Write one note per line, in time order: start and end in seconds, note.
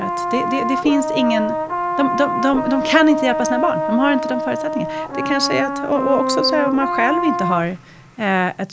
0.00 0.85 F4
0.87 1.69 D#4
1.69 2.53 F4
2.55 5.08 D#4
5.09 5.92 C#4
5.92 6.76 C4
6.79 7.64 F4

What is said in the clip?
att det, det, det finns ingen... De, de, de, de kan inte hjälpa sina barn. De har inte de förutsättningarna. Det kanske är att, och, och också så här, om man själv inte har eh, ett